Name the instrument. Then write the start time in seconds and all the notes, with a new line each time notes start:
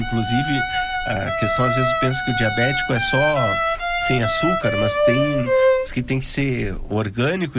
violin
0.00 F#5
1.26 E5
2.10 F#5
2.94 G5
3.35 E5
3.79 F5
4.21 E5
4.62 D5
5.45 C5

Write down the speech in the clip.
inclusive a questão às vezes pensa que o diabético é só sem açúcar, mas tem os que tem que ser orgânico